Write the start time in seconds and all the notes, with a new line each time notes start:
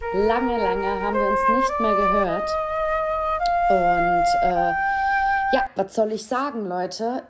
0.01 A#4
1.13 C5
1.68 D5
2.26 D#5
3.39 F5
4.54 G5